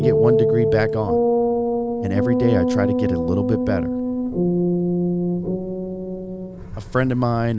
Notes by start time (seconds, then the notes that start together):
0.00 A3
1.06 A#3
2.13 B3
4.34 F3
5.45 F#3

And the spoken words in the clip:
get one degree back on. And every day I try to get a little bit better. A friend of mine